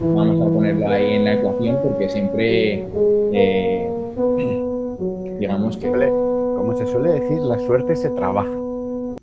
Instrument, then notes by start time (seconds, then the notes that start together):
tuba
0.00 E3
0.85 B3
1.66 C#4
2.47 F#3
2.94 G#3
3.34 A#3
4.16 B3
4.98 F#3
5.83 B3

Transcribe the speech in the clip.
Vamos a ponerlo ahí en la ecuación porque siempre, eh, digamos que... Como se suele decir, la suerte se trabaja.